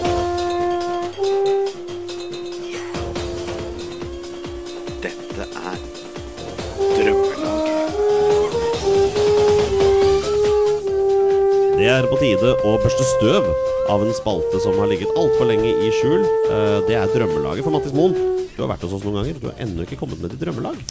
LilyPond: \new Staff \with { instrumentName = "horn" } { \time 4/4 \tempo 4 = 104 f'2 g'4 f'4~ | f'1~ | f'2.~ f'8. g'16~ | g'8. dis'4 gis'4 ais'8 g'8 gis'16~ |
gis'8. g'4 gis'4 g'4~ g'16~ | g'8. c''2.~ c''16~ | c''8. ais'4~ ais'16 a'2~ | a'2~ a'8 g'8 fis'4 | }